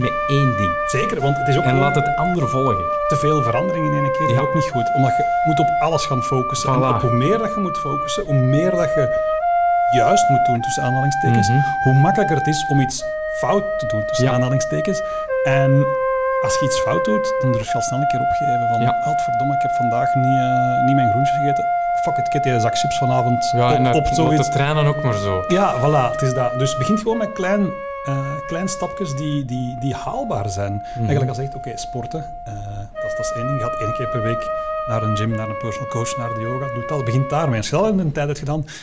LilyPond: \new Staff \with { instrumentName = "flute" } { \time 4/4 \tempo 4 = 51 d''4 f''4 d''4 c''4 | f''4 d''2 dis''4 | f''4 g''2 dis''4~ | dis''4 c''2 f''4~ |
f''1~ | f''4 dis''2 cis''4~ | cis''4 f''2. | dis''2 cis''2 | }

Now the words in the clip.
met één ding. Zeker, want het is ook En laat het ander volgen. Te veel verandering in één keer ja. is ook niet goed. Omdat je moet op alles gaan focussen. Voilà. En op hoe meer dat je moet focussen, hoe meer dat je juist moet doen, tussen aanhalingstekens, mm -hmm. hoe makkelijker het is om iets fout te doen, tussen ja. aanhalingstekens. En als je iets fout doet, dan durf je al snel een keer opgeven. Van, ja. oh, verdomme, ik heb vandaag niet, uh, niet mijn groentjes gegeten. Fuck it, ik heb die zak chips vanavond ja, op, en op zoiets. te trainen ook maar zo. Ja, voilà, het is dat. Dus begint gewoon met klein, uh, klein stapjes die, die, die haalbaar zijn. Mm -hmm. Eigenlijk als je zegt, oké, okay, sporten, uh, dat, dat is één ding. Je gaat één keer per week naar een gym, naar een personal coach, naar de yoga. Doe dat, begint daarmee. Als je dat in een tijd hebt gedaan,